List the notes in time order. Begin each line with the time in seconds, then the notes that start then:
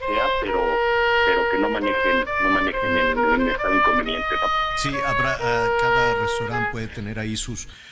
0.00 C5
0.47 A#4
1.81 C5
2.26 D5
2.72 C5
3.15 A#4
3.38 C5
3.58 D5
4.04 D#5
4.92 C#5
5.39 A#4
6.51 G#4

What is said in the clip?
sea pero pero que no manejen no manejen en, estado inconveniente no Sí, habrá, ah, cada restaurante puede tener ahí sus,